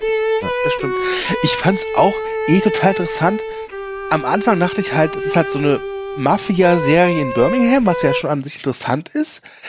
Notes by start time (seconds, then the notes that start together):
0.00 A4
0.41 B4
0.79 F#4
1.23 B4
1.63 A4
3.69 G4
6.60 B4
6.97 C5
7.84 B4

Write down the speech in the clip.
Das stimmt. Ich fand's auch eh total interessant. Am Anfang dachte ich halt, es ist halt so eine Mafia-Serie in Birmingham, was ja schon an sich interessant ist.